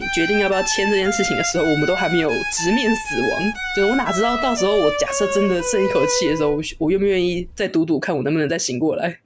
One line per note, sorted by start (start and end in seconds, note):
0.00 0.51 G5
0.51 1.02 A5
1.04 1.53 F5
1.53 2.28 F#5
2.28 2.53 G#5
2.56 3.05 A5
3.05 3.54 G#5
3.54 4.05 F#5
4.05 4.56 E5
4.56 5.05 D5
5.05 5.56 C#5
5.58 6.59 B4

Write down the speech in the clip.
决定要不要签这件事情的时候，我们都还没有直面死亡。就是我哪知道到时候我假设真的剩一口气的时候，我愿不愿意再赌赌看我能不能再醒过来？